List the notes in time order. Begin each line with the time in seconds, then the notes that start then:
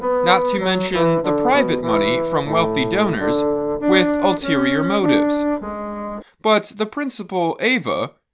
0.00 B3
0.59 F#3
0.93 E3
1.22 D3
1.51 B2
1.82 E3
2.44 A2
3.18 D3
3.80 D4
4.41 C#4
5.01 D4
5.61 G#3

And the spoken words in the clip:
not to mention the private money from wealthy donors with ulterior motives. But the principal, Ava,